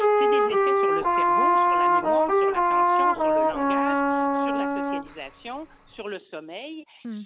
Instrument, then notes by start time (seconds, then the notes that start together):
trombone
0.00 G#4
0.50 G4
1.04 F4
2.03 D#4
2.28 G4
2.55 F4
3.17 D#4
3.54 C#4